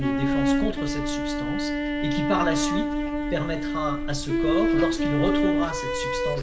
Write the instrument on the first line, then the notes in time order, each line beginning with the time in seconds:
viola
0.00 C#4
0.76 D4
4.28 E4
4.98 D4
5.67 B4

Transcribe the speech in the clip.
de défense contre cette substance, et qui par la suite permettra à ce corps, lorsqu'il retrouvera cette substance